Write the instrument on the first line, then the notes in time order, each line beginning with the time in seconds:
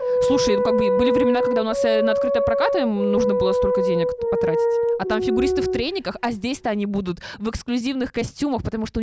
horn
0.00 B4
1.67 C#5
2.95 B4
4.18 A#4
5.02 F#4